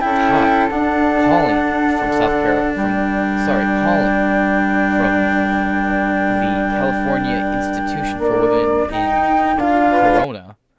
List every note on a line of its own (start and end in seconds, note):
0.00 0.70 C#4
0.00 0.69 E4
0.00 2.73 A4
0.00 0.68 G5
0.69 8.88 D4
0.69 2.06 D4
0.69 2.74 F#5
2.06 2.74 D3
2.73 8.18 G3
2.73 9.89 A#4
2.73 8.22 G5
8.18 8.86 A#3
8.18 8.90 D5
8.89 9.57 D#4
8.89 9.56 D#4
8.89 9.59 G5
9.56 10.24 D4
9.56 10.24 F4
9.56 10.24 F5
9.91 10.24 B4